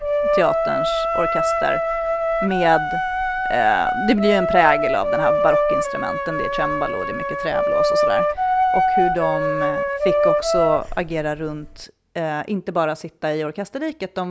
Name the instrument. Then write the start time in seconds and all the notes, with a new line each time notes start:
flute
0.00 D5
0.41 E5
2.47 F#5
4.16 E5
5.01 D5
5.83 C#5
7.50 D5
8.34 F#5
9.18 C#5
9.99 D5
10.41 E5